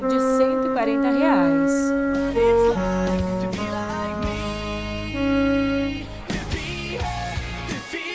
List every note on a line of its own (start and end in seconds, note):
0.00 0.79 C4
0.79 2.34 C#4
2.34 2.73 A#3
2.74 3.53 F#3
3.56 5.11 G#3
5.11 5.90 C#4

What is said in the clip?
de 140 reais.